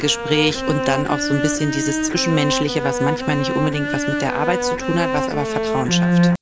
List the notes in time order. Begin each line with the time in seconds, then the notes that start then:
0.00 A#3
0.53 C4
1.07 D4
1.58 D#4
2.13 C4
2.66 B3
3.19 C4
3.72 D4
4.26 B3
4.79 C4
5.31 A3
5.87 F3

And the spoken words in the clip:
Gespräch und dann auch so ein bisschen dieses Zwischenmenschliche, was manchmal nicht unbedingt was mit der Arbeit zu tun hat, was aber Vertrauen schafft.